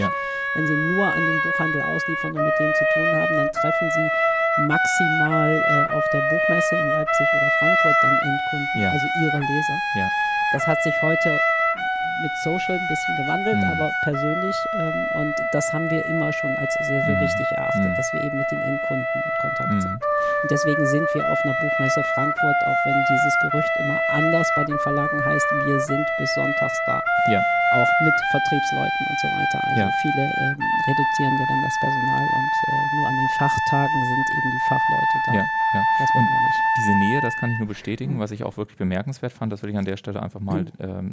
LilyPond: \new Staff \with { instrumentName = "trumpet" } { \time 4/4 \tempo 4 = 51 cis''2 dis''4 e''4 | fis''8 e''8 dis''4 e''4 fis''4 | gis''4 e''4 fis''2 | e''1~ |
e''4 d''4 e''4 f''4 | e''4 d''4 e''4 f''4 | g''2 a''2~ | a''1 | }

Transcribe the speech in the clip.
ja. Wenn sie nur an den Buchhandel ausliefern und mit denen zu tun haben, dann treffen sie maximal äh, auf der Buchmesse in Leipzig oder Frankfurt dann Endkunden, also ihre Leser. Ja. Das hat sich heute mit Social ein bisschen gewandelt, Mhm. aber persönlich. Ähm, und das haben wir immer schon als sehr, Mhm. sehr wichtig erachtet, dass wir eben mit den Endkunden in Kontakt sind. Und deswegen sind wir auf einer Buchmesse Frankfurt, auch wenn dieses Gerücht immer anders bei den Verlagen heißt, wir sind bis sonntags da. Ja. Auch mit Vertriebsleuten und so weiter. Also Ja. viele ähm, reduzieren ja dann das Personal und äh, nur an den Fachtagen sind eben die Fachleute da. Ja, ja. Das Und wir nicht. diese Nähe, das kann ich nur bestätigen, Mhm. was ich auch wirklich bemerkenswert fand, das will ich an der Stelle einfach mal ähm,